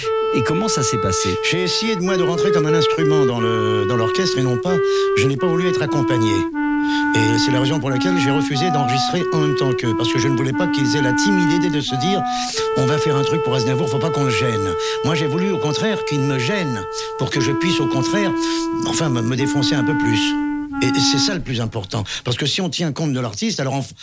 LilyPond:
\new Staff \with { instrumentName = "clarinet" } { \time 4/4 \tempo 4 = 90 a'2. fis'8 gis'8 | a'8 g'8 fis'2 g'4 | fis'8. e'4 d'2 cis'16~ | cis'8. b4 fis'4 e'4 d'16~ |
d'4.~ d'16 b4 a'4~ a'16~ | a'1~ | a'2 e'2~ | e'4 d'2 cis'4 | }